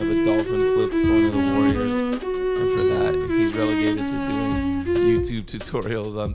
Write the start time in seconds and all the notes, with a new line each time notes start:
0.00 E4
0.45 F#4
0.91 E4
1.32 C#4
1.74 B3
2.22 F#4
3.29 E4
3.54 D#4
3.96 C#4
4.85 F4